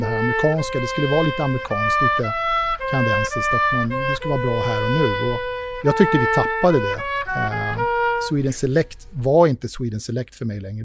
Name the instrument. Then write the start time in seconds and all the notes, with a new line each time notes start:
oboe
0.00 A4
0.57 C5
1.69 D5
2.22 E5
2.79 C5
3.30 D5
3.90 C5
4.20 B4
5.84 A4
6.68 B4
6.97 C#5
7.26 F#4
7.50 G#4
7.76 A#4